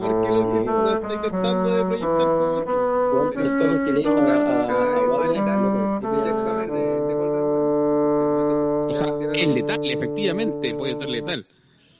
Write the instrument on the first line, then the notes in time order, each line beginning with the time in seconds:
bassoon
0.00 A2
0.66 A3
1.02 G#3
1.31 F#3
2.00 E3
2.65 B3
3.34 C#4
4.03 D4
4.67 B3
5.34 G3
6.02 A3
6.66 D3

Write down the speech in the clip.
Porque lo, Sí, lo está intentando de proyectar como eso. Bueno, Pero las en todo- cosas que le hizo a, a, pensé el a- jackhammer de, de Goldberg, weón. En cualquier momento se, O se sea, es letal, efectivamente, puede ser letal.